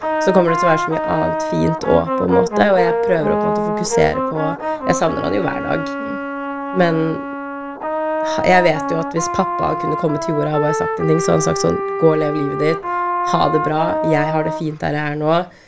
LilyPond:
\new Staff \with { instrumentName = "trombone" } { \time 4/4 \tempo 4 = 131 dis'4 f'4 dis'2 | cis'8 c'8 ais8 gis8 ais4 gis4~ | gis8 ais8 c'8 cis'8 dis'8 c'8 cis'4~ | cis'1~ |
cis'4 dis'2 cis'4 | f'2 e'4 a'4 | g'1 | f'2 dis'2 | }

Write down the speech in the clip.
så kommer det til å være så mye annet fint òg, på en måte. Og jeg prøver å på en måte fokusere på Jeg savner han jo hver dag. Men ha- jeg vet jo at hvis pappa kunne komme til jorda og bare sagt en ting, så hadde han sagt sånn Gå og lev livet ditt. Ha det bra. Jeg har det fint der jeg er nå.